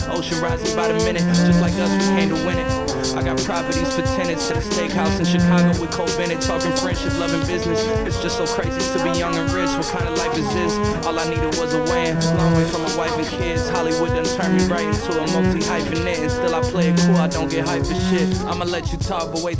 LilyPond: \new Staff \with { instrumentName = "cello" } { \time 4/4 \tempo 4 = 104 c'8 b8 a4 f4 g4 | c'4 c4 c'4. ais8 | gis8 g8 f4 ais4 c'4 | cis'4 a4 ais4 c'4 |
cis'4 ais4 gis4 ais4 | b4 e4 ais4 b4~ | b4 fis8 gis8 ais8 fis8 gis8 ais8 | b4 f4 cis4 fis4 | }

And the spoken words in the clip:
Ocean rising by the minute. Just like us, we came to win it. I got properties for tenants at a steakhouse in Chicago with Cole Bennett. Talking friendship, loving business. It's just so crazy to be young and rich. What kind of life is this? All I needed was a WAN. Long way from a wife and kids. Hollywood done turned me right into a multi hyphenate. And still I play it cool, I don't get hype for shit. I'ma let you talk, but wait